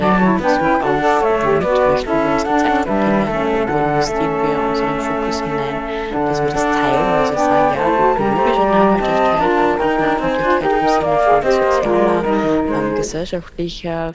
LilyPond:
<<
  \new Staff \with { instrumentName = "flute" } { \time 4/4 \tempo 4 = 147 a''4 g''4 fis''4 e''4 | d''4 e''4 fis''4 e''4~ | e''4 fis''4 e''2~ | e''2. fis''4~ |
fis''2 g''4 a''4 | ais''2 a''2 | g''4 gis''4 g''4 f''4 | dis''4 d''4 dis''4 c''4 | }
  \new Staff \with { instrumentName = "flute" } { \time 4/4 d''8 cis''8 b'4 a'8 d''8 cis''4 | b'4 a'2 b'4 | a'1~ | a'1 |
d''2. c''4 | ais'8 c''8 d''4 dis''4 ais'4~ | ais'4 c''4 ais'8 dis''8 d''4 | c''4 ais'2~ ais'8 gis'8 | }
  \new Staff \with { instrumentName = "saxophone" } { \time 4/4 fis'8 e'8 d'8 e'8 fis'8 a'4 g'8 | fis'4 e'4 d'8 cis'8 d'4 | cis'4 d'4 cis'2~ | cis'2. d'4 |
a'2 d'4 e'8 fis'8 | g'2. f'4 | dis'4. f'8 g'16 gis'16 ais'4 gis'8 | g'4 f'4 dis'2 | }
  \new Staff \with { instrumentName = "cello" } { \time 4/4 fis4 b8 cis'8 d'4 a4 | b4 cis'4 d'4 g4 | a4 d4 a2~ | a2. d4 |
d'4 c'4 b4 a4 | g8 a8 g4 c'4 d'4 | dis'8 d'8 c'8 d'8 dis'4 ais4 | c'8 ais8 gis4 g8 dis8 gis4 | }
>>